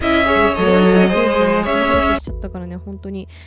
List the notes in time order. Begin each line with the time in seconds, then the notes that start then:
0.01 C#4 E4 D#5 E5
0.25 G#4 C#5
0.54 F#3 A4 D#5
1.07 G#3 G#4 C5
1.63 C#4 C#5 E5